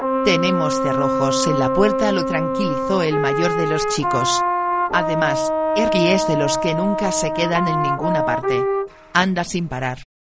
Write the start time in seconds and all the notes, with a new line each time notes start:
0.00 C4
3.10 G#4
4.01 F4
4.92 D#4
7.54 F4
8.01 D#4
8.42 G4